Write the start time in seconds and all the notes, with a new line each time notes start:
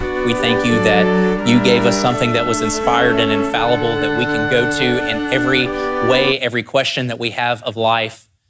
0.00 B3 D4 F#4 D5
0.37 G4
0.68 F#3 A4
1.36 G3 A#4
1.44 E5
2.11 A3 A4
2.83 C#4
3.52 D3 D4 F#5
4.94 D4
5.62 B3 G4 D5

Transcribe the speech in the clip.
We thank you that you gave us something that was inspired and infallible that we can go to in every way, every question that we have of life.